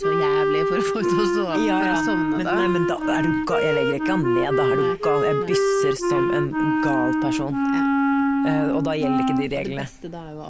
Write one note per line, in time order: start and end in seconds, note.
0.00 0.98 G4
0.98 1.46 F4
1.46 2.46 D#4
2.46 2.96 F4
2.96 3.46 D#4
3.47 3.96 A#4
3.96 4.21 D#4
4.21 4.46 F4
4.46 4.96 G4
4.99 5.46 G#4
5.46 5.96 G4
5.98 6.48 F4
6.48 7.47 D#4
7.47 8.96 C#4
8.96 9.46 C4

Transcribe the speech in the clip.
så jævlig for å få ut å sove, for å sovne men, da. Nei, men da er du gal. Jeg legger ikke han ned, da er du Nei, gal. Jeg nei. bysser som en gal person. Ja. Eh, og da gjelder ikke de Og det beste da er jo å